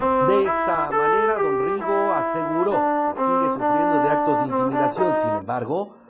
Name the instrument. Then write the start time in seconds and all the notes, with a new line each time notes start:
trombone
0.00 C4
0.44 E4
0.91 A4
1.36 G4
1.80 E4
2.70 D4
3.16 C4
3.59 D4
4.48 C4
4.72 D4
4.98 D#4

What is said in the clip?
De esta manera, don Rigo aseguró que sigue sufriendo de actos de intimidación, sin embargo,